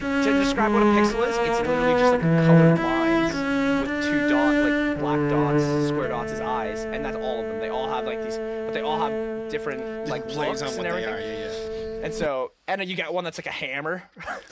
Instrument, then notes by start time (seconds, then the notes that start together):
cello
0.01 C#4
0.56 G#3
1.10 A#3
1.65 B3
2.21 E3
2.76 E4
3.32 C#4
3.86 D4
4.96 D3
6.02 A3